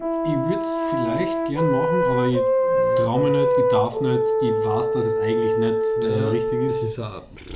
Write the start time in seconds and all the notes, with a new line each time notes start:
0.00 E4
1.54 B4
2.33 C5
3.11 B4
3.92 A4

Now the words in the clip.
ich würde es vielleicht gern machen, aber ich traue mir nicht, ich darf nicht, ich weiß, dass es eigentlich nicht äh, richtig ist. Das ist ein,